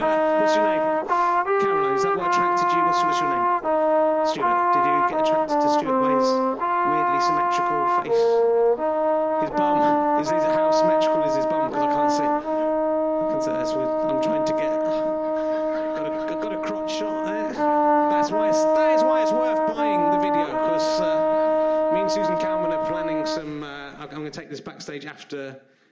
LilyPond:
\new Staff \with { instrumentName = "trombone" } { \time 4/4 \tempo 4 = 82 dis'4. f'8 g'4 f'4~ | f'4 dis'4 f'4 dis'8 d'8 | c'4 f'2 ais4 | dis'4 d'4 dis'2 |
d'4 dis'2.~ | dis'1 | d'4 dis'2 d'4 | dis'1 | }